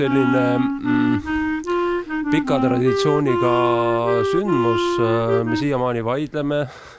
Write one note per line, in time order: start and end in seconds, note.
0.00 0.81 C#4
0.81 1.21 D4
1.22 1.62 D#4
1.63 2.03 F4
2.05 2.22 D#4
2.22 2.42 D4
2.42 2.82 C4
2.82 3.22 G4
3.24 4.02 F4
4.02 4.42 G4
4.44 5.24 F4
5.25 5.42 G4
5.42 5.62 D#4